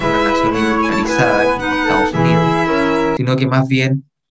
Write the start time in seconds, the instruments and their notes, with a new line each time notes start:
0.00 double bass G#3, clarinet E4, flute B4, violin E5
0.51 double bass A3, flute C#5, violin F#5
0.82 violin G#5
0.91 violin A5
1.06 double bass B3, flute B4, violin G#5
1.59 clarinet D#4, violin F#5
1.84 flute A4
2.12 double bass E3, clarinet E4, flute G#4, violin E5
2.65 double bass C#4, flute A#4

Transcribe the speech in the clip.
una nación industrializada como Estados Unidos, sino que más bien